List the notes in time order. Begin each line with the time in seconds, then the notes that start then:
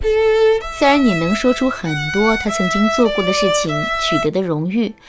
0.03 A4
0.60 E5
1.85 F#5
2.47 E5
3.04 D5
3.68 E5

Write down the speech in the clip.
虽然你能说出很多他曾经做过的事情、取得的荣誉，